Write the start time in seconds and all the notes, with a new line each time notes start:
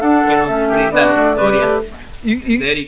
0.00 D4 A4 F#5
0.26 D3
0.46 A3 C#4 E5
0.68 G4
0.90 B3 D4 F#4 D5
1.16 A3
1.36 G3 G4 B4
1.59 A3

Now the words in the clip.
que nos brinda la historia para Y- y- entender y,